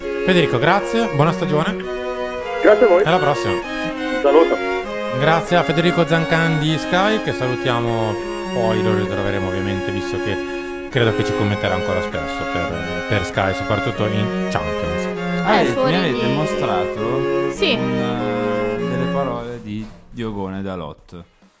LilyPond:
<<
  \new Staff \with { instrumentName = "violin" } { \time 4/4 \tempo 4 = 99 cis''2. dis''4 | f''4 fis''8 ais''8 gis''8 fis''8 f''4 | dis''4 f''4 fis''4 gis''4~ | gis''4 ais''2 gis''4~ |
gis''2 fis''2 | f''4 fis''4 f''4 dis''4~ | dis''4 f''8. fis''16 dis''2 | cis''4 dis''4 c''4 cis''4 | }
  \new Staff \with { instrumentName = "violin" } { \time 4/4 gis'4 ais'2 b'4~ | b'4 cis''4 dis''8 c''8 gis'8 ais'8 | c''4 cis''2 dis''4 | cis''1~ |
cis''2 gis'4 c''4 | cis''4 dis''4 cis''2 | c''4 cis''4. ais'8 c''4 | gis'4 ais'4 gis'2 | }
  \new Staff \with { instrumentName = "viola" } { \time 4/4 f'2 fis'2 | gis'4 fis'8 f'8 dis'4 f'8 fis'8 | gis'2 cis'4 dis'4 | f'2 fis'4 f'4~ |
f'2 dis'4 gis'4~ | gis'2. ais'4 | gis'4. f'8 gis'8 fis'16 f'16 fis'4 | f'4 dis'2 cis'4 | }
  \new Staff \with { instrumentName = "cello" } { \time 4/4 cis'4 ais4 fis4 b4 | ais8 gis8 ais4 c'4 cis'4 | gis4 cis'4 ais4 c'4 | cis'4 ais8 gis8 fis4 cis'4~ |
cis'2 c'4 gis4 | cis'4 c'4 cis'4 fis4 | gis8 fis8 f8 cis8 gis2 | cis4 g4 gis4 f4 | }
>>